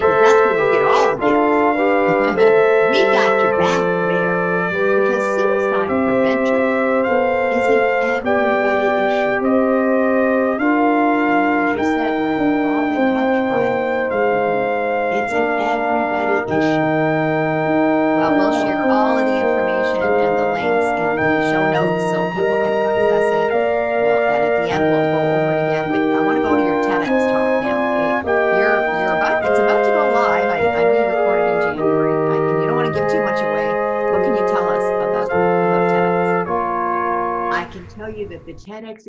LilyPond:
<<
  \new Staff \with { instrumentName = "trumpet" } { \time 4/4 \tempo 4 = 51 e''4 f''4 e''4 d''4~ | d''4 e''4 f''4 g''4 | dis''4 f''4 g''2 | f''2 g''2~ |
g''4 f''4 g''8 ais''4. | f''4 g''2 gis''4 | g''4 f''2 dis''4~ | dis''2 f''4 cis''4 | }
  \new Staff \with { instrumentName = "horn" } { \time 4/4 c''8 b'8 a'8 b'8 c''2 | b'4 c''2 d''4 | c''4 ais'2 c''4~ | c''4 ais'2. |
c''4. ais'4. dis''4 | d''4 dis''4 ais'4 c''8 d''8 | dis''2 d''4 ais'4 | c''2. ais'4 | }
  \new Staff \with { instrumentName = "trombone" } { \time 4/4 a'8 g'8 f'8 g'8 a'2 | g'2 a'4 g'4~ | g'4 f'4 dis'2~ | dis'4 d'4 dis'2~ |
dis'4. d'8 dis'4 ais'4~ | ais'2 g'8 f'8 dis'8 f'8 | g'8 dis'8 c''4 ais'8 gis'8 g'4 | gis'2 a'4 f'4 | }
  \new Staff \with { instrumentName = "tuba" } { \time 4/4 a4 d'4 a8 g8 f4 | g4 c'4 b8 a8 b4 | c'4 d'4 dis'8 d'8 c'8 ais8 | gis4 ais4 dis4 dis'8 d'8 |
c'8 ais8 gis8 ais8 dis8 f8 g8 gis8 | ais4 dis4 dis'8 d'8 c'4 | ais4 gis4 ais4 dis4 | gis4 fis4 f4 ais4 | }
>>